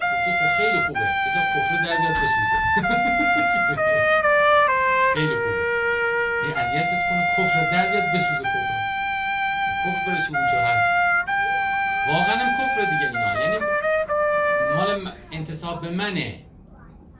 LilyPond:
\new Staff \with { instrumentName = "trumpet" } { \time 4/4 \tempo 4 = 128 f''2 g''2 | a''2 f''2 | dis''4 d''4 c''4 ais'4~ | ais'2 f''2~ |
f''2 g''2~ | g''2 f''2 | g''1 | f''8 dis''8 d''8 dis''8 d''2 | }